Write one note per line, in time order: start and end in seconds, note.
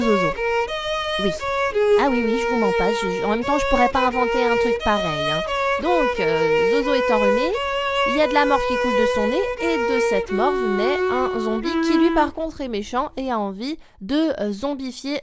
0.00 0.34 C#5
0.36 0.68 A#4
0.68 1.36 D#5
1.39 1.72 C#5
1.72 2.06 G#4
2.06 3.42 A#4
3.42 3.93 C#5
3.93 4.10 B4
4.11 4.79 A#4
4.79 5.46 D#5
5.46 5.80 C#5
5.84 6.15 B4
6.15 6.82 A#4
6.82 7.50 B4
7.53 8.20 C#5
8.20 9.56 B4
9.56 10.25 A#4
10.28 11.62 F#4
11.62 12.30 E4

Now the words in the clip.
Zozo. Oui, ah oui, oui, je vous mens pas. en même temps, je pourrais pas inventer un truc pareil. Hein. Donc, euh, Zozo est enrhumé. Il y a de la morve qui coule de son nez et de cette morve naît un zombie qui lui par contre est méchant et a envie de euh, zombifier